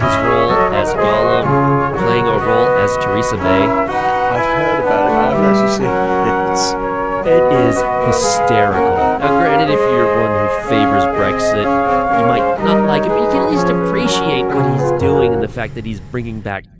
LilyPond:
<<
  \new Staff \with { instrumentName = "flute" } { \time 4/4 \tempo 4 = 124 e''4 dis''8 e''16 fis''16 dis''4 cis''4~ | cis''4 dis''2 e''4 | fis''4 gis''4 fis''4 e''4 | fis''2 cis''4 dis''4~ |
dis''4 f''4 fis''4 f''4 | dis''2 f''4 dis''4 | f''2 dis''8 cis''8 b'4 | cis''8 b'8 ais'4 gis'4 fis'4 | }
  \new Staff \with { instrumentName = "saxophone" } { \time 4/4 dis''8 cis''4 c''16 ais'16 c''4 gis'4 | ais'4 b'2 ais'4 | b'1 | ais'2. fis'4 |
b'2 ais'4 gis'8 ais'8 | c''2 cis''4 dis''4 | cis''4. c''8 ais'4 gis'4~ | gis'4 fis'4. f'8 cis'4 | }
  \new Staff \with { instrumentName = "trombone" } { \time 4/4 e'8 gis'8 a'8 dis'8 gis'8 fis'8 f'4 | fis'2. e'4 | fis'4 e'4 d'4 g'4 | cis'2. b4 |
fis'4 gis'4 cis'8 dis'8 f'8 g'8 | gis'1~ | gis'4 cis'4 dis'2 | cis'2~ cis'8 b8 ais4 | }
  \new Staff \with { instrumentName = "double bass" } { \time 4/4 cis'4 fis4 gis4 cis4 | fis4 b2 cis'4 | dis'4 e'4 b8 a8 g4 | fis2. b8 cis'8 |
b8 ais8 gis4 ais8 c'8 cis'4 | gis2 cis'4 c'4 | cis'8 c'8 ais8 gis8 g4 gis8 fis8 | f4 fis4 cis4 fis,4 | }
>>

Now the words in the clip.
his role as Gollum, playing a role as Theresa May? I've heard about it. I haven't actually seen it. It is hysterical. Now, granted, if you're one who favors Brexit, you might not like it, but you can at least appreciate what he's doing and the fact that he's bringing back